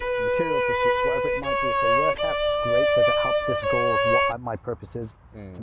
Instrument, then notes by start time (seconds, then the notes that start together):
violin
0.00 B4
1.43 C#5
2.17 D5
3.62 C#5